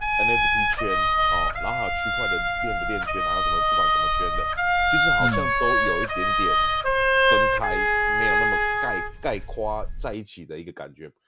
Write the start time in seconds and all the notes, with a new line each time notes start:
0.00 G#5
0.77 D#5
1.54 F5
3.06 D#5
4.56 F5
5.31 C#5
6.08 D#5
6.84 C5
7.62 G#4